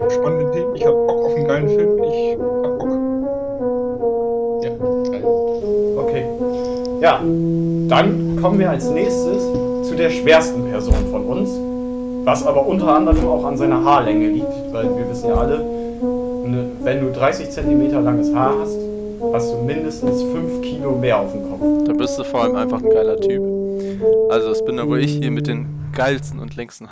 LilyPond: \new Staff \with { instrumentName = "tuba" } { \time 4/4 \tempo 4 = 75 b4 ais4 gis8 ais8 b8 c'8 | cis'8 b8 ais4 b8 ais8 gis8 ais8 | b4 e2 b4~ | b2.~ b8 cis'8 |
dis'8 b8 e'8 dis'8 cis'8 b8 ais4 | b4 cis'4 d'4 gis4 | ais4 b4 cis'4 d'8 cis'8 | b8 a8 g4 a4 d4 | }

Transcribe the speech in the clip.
auf spannende Themen. Ich hab Bock auf einen geilen Film. Ich hab Bock. Ja, geil. Okay. Ja, dann kommen wir als nächstes zu der schwersten Person von uns, was aber unter anderem auch an seiner Haarlänge liegt, weil wir wissen ja alle, ne, wenn du 30 cm langes Haar hast, hast du mindestens 5 Kilo mehr auf dem Kopf. Da bist du vor allem einfach ein geiler Typ. Also das bin da wohl ich hier mit den geilsten und längsten